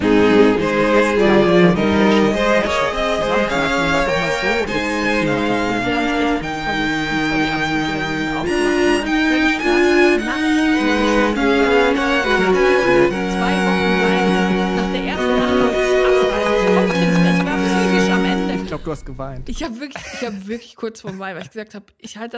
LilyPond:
<<
  \new Staff \with { instrumentName = "violin" } { \time 4/4 \tempo 4 = 103 gis'4 c''4 d''4 dis''4~ | dis''2 f''4 g''4 | gis''4 f''2 g''4~ | g''2~ g''8 ais''4 g''8~ |
g''8 gis''4 fis''2 f''8~ | f''8 fis''4 gis''4 fis''4.~ | fis''2 dis''2~ | dis''4 gis''4 fis''2 | }
  \new Staff \with { instrumentName = "violin" } { \time 4/4 dis'4 gis'2 ais'4 | c''8 cis''8 dis''8 c''8 cis''2 | c''2 ais'2~ | ais'1~ |
ais'2~ ais'8 b'4 gis'8~ | gis'8 cis''8 b'16 ais'16 b'4 ais'4.~ | ais'2 fis'4 b'4~ | b'2 ais'2 | }
  \new Staff \with { instrumentName = "viola" } { \time 4/4 c'4 dis'4 f'4 dis'4 | gis'2. ais'4 | dis'2 d'4 dis'4~ | dis'2~ dis'8 f'4 dis'8~ |
dis'8 f'4 dis'2 cis'8~ | cis'4 fis'4 f'8 cis'4.~ | cis'2 b4 fis'4 | gis'4 cis'2. | }
  \new Staff \with { instrumentName = "cello" } { \time 4/4 gis,4 gis4 g8 f8 g4 | gis8 ais8 c'8 gis8 cis'4 ais4 | gis2 ais4 dis4~ | dis2~ dis8 d'4 dis'8~ |
dis'8 d'4 dis'4 gis4 cis'8 | b8 ais8 gis16 fis16 cis'8 cis8 fis4.~ | fis2 b8 cis'8 b8 ais8 | gis8 fis8 f4 fis2 | }
>>